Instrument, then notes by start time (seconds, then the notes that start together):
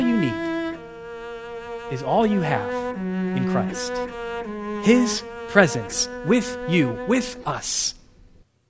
cello
0.00 E4
0.74 A#3
2.23 B3
2.94 F#3
3.72 B3
4.08 A#3
4.44 G#3
5.17 A#3
5.92 B3